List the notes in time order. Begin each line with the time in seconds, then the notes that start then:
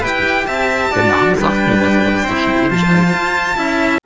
0.00 E4 G4 B4 G5
0.45 C4 E5 A5
0.91 D4 F#4 D5
1.36 G3 D4 B4 G5
2.23 C4 E4 C5
2.69 F3 F4 A5
3.13 F4
3.56 C#4 E4 E5